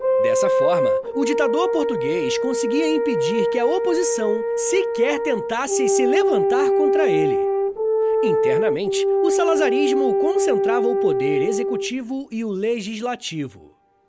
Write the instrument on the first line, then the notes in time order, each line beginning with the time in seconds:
horn
0.00 C5
1.04 A#4
5.67 G4
7.75 A4
8.83 G4